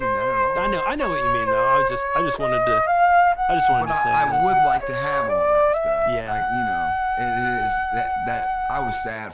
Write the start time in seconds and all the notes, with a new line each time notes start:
0.00 C5
0.99 C#5
1.46 C5
1.89 C#5
2.38 D#5
2.86 F5
3.35 F#5
3.85 G#5
4.30 F#5
4.80 C#5
5.28 D5
5.73 E5
6.26 F#5